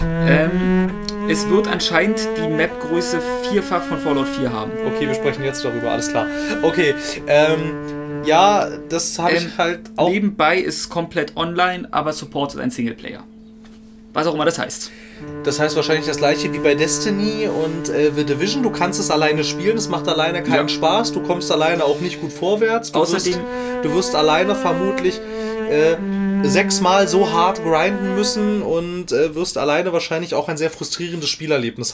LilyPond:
\new Staff \with { instrumentName = "cello" } { \time 4/4 \tempo 4 = 67 e8 fis8 gis4 a4 b4 | cis'4 a4 d'2 | d2 a2~ | a1~ |
a4 d2.~ | d1~ | d2 b4 c'4 | a4 g4 a4 b4 | }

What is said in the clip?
Ähm, es wird anscheinend die Map-Größe vierfach von Fallout 4 haben. Okay, wir sprechen jetzt darüber, alles klar. Okay, ähm, ja, das habe ähm, ich halt auch. Nebenbei ist komplett online, aber supportet ein Singleplayer. Was auch immer das heißt. Das heißt wahrscheinlich das gleiche wie bei Destiny und äh, The Division. Du kannst es alleine spielen, es macht alleine keinen ja. Spaß, du kommst alleine auch nicht gut vorwärts. Du Außerdem. Wirst, du wirst alleine vermutlich äh, sechsmal so hart grinden müssen und äh, wirst alleine wahrscheinlich auch ein sehr frustrierendes Spielerlebnis